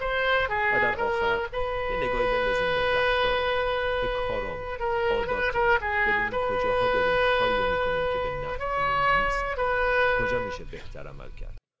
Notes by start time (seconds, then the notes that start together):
0.00 C5
0.48 G#4
0.96 A#4
1.52 B4
4.79 A#4
5.27 B4
5.53 A#4
5.81 G#4
6.32 B4
8.59 C#5
9.57 B4